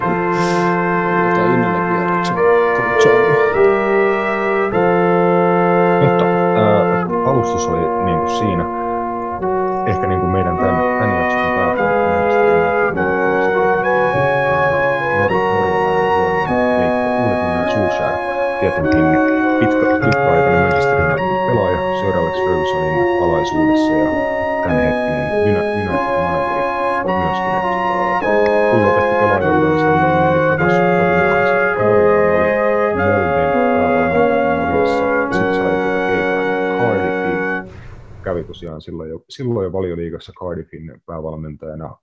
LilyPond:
<<
  \new Staff \with { instrumentName = "trumpet" } { \time 4/4 \tempo 4 = 51 c''2 d''4 e''4 | f''2 cis''2~ | cis''4 dis''4 f''4 fis''8. gis''16~ | gis''4 ais''4 gis''2 |
fis''4 f''4 ais''2~ | ais''4 gis''2 ais''4 | gis''4 fis''4 f''4 dis''4 | f''2 fis''2 | }
  \new Staff \with { instrumentName = "horn" } { \time 4/4 a'2 ais'2 | c''2 ais'2~ | ais'4 b'2 ais'8. b'16 | cis''8. b'16 ais'4 dis''4. cis''8~ |
cis''8 c''8 cis''2. | dis''2 cis''2 | c''4 ais'8 c''8 cis''4 c''4 | cis''4. b'8 ais'2 | }
  \new Staff \with { instrumentName = "trombone" } { \time 4/4 f'2. g'4 | a'2 f'2 | fis'2 gis'4 cis'8 fis'8~ | fis'8 f'8 fis'2 f'4 |
fis'4 gis'4 fis'2~ | fis'2 f'4 fis'8 f'8 | dis'8 f'8 fis'4 gis'2~ | gis'4 cis'2. | }
  \new Staff \with { instrumentName = "tuba" } { \time 4/4 f2 ais8 a8 g4 | f2 ais2 | fis4 b4 gis4 fis4 | cis4 fis4 b4 cis'4 |
dis'4 cis4 fis4 fis'8 f'8 | dis'8 cis'8 b8 gis8 cis'4 fis4 | gis4 dis4 f8 fis8 gis4 | cis'8 b8 ais8 gis8 fis2 | }
>>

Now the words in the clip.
tuota, Innanen vieraaksi voi koutsaa mua. Mutta äh, alustus oli niin kuin siinä ehkä niin kuin meidän tämän, tämän jakson pääpointti Manchester Unitedin näkökulmasta tietenkin äh, nor, norjalainen iloinen Veikko Ole Gunnar Solskjaer, tietenkin pitkä, pitkäaikainen Manchester United-pelaaja Sir Alex Fergusonin alaisuudessa ja tämänhetkinen United-manageri myöskin, että kun lopetti pelaajauransa, niin meni takaisin kotimaahansa Norjaan, oli Molden päävalmentajan Norjassa, sitten sai tuota keikan Cardiffiin, kävi tosiaan silloin jo, silloin jo valioliigassa Cardiffin päävalmentajana.